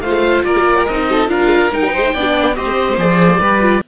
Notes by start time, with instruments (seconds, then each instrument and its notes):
0.00 cello A3, viola F4, violin C5, oboe F5
0.43 cello A#3, violin A#4, oboe D5
0.87 cello C4, viola D#4, oboe D#5
1.10 violin A4
1.27 cello D4, viola F4, violin A#4, oboe F5
1.71 viola D#4, cello D#4, oboe G5
1.92 violin C5
2.13 cello B3, viola D4, violin D5
2.54 cello C4, viola G4, violin C5, oboe D#5
2.97 cello F3, viola G#4, oboe D5
3.40 cello G3, viola G4, violin B4
3.60 viola F4